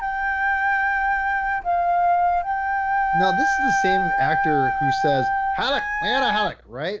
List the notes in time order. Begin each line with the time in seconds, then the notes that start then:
0.00 G5
1.63 F5
2.42 G5
5.67 G#5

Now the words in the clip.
Now this is the same actor who says Haddock, Leanna Haddock, right?